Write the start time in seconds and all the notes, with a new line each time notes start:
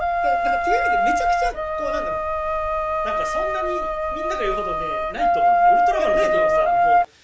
0.00 F5
1.53 D#5
5.16 F5
5.92 D#5
6.65 F5